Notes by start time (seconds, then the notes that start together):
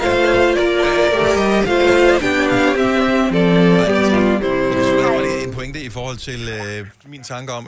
0.00 A3 F4 C5 F5
0.54 A#3 A#4 D5
1.11 A3 G4
1.35 G3 D#5
1.65 A3 F4 C5 F5
2.19 B3 D4 G4 G5
2.48 F5
2.75 C4 E5
3.30 F3 A4 D5
3.85 G3 B3 G4
4.12 F4
4.39 C3 G3 E4 C5